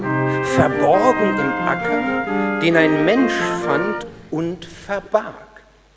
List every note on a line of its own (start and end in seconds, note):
0.00 0.45 C3
0.00 0.47 D#4
0.00 0.91 G4
0.00 0.68 C5
0.47 0.69 C4
0.47 0.70 C4
0.68 0.92 A#3
0.68 0.90 D4
0.68 0.90 D5
0.90 1.15 G#3
0.90 1.79 D#4
0.90 1.81 C5
0.90 1.36 D#5
1.15 1.38 G3
1.36 1.57 G#3
1.36 2.69 F5
1.57 1.79 F3
1.81 2.03 A#3
1.81 2.05 D4
1.81 2.26 A#4
2.04 2.25 G#3
2.04 2.24 C4
2.24 2.69 G3
2.24 2.69 D4
2.24 2.70 G#4
2.69 2.95 C4
2.69 3.14 D#4
2.69 3.15 G4
2.69 3.59 D#5
2.95 3.15 A#3
3.14 3.37 A3
3.14 4.03 F4
3.14 3.37 C5
3.37 3.60 F3
3.37 3.61 A4
3.60 4.06 A#3
3.60 4.07 A#4
3.60 4.05 D5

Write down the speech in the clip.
verborgen im Acker, den ein Mensch fand und verbarg.